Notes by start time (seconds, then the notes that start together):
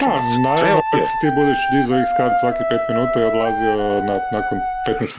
0.00 A5
1.24 G5
1.89 F5
2.50 E5
3.44 G5
3.77 F#5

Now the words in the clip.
Da, ono, naravno, ako ti budeš dizao X card svaki pet minuta i odlazio na, nakon 15